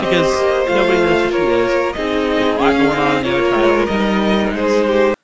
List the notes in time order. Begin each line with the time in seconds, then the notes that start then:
0.00 C4 G4 C5 D#5
0.34 A#3
0.65 A3 F4 F5
1.30 A#3 A#4 C#5
1.92 C4 D#4 G#4 D#5
2.57 C#4 F5
2.91 C4 D#4
3.23 A#3 F4 A#4 C#5
3.55 G#3
3.85 G3 D#4 D#5
4.51 G#3 G#4 C5
4.86 G4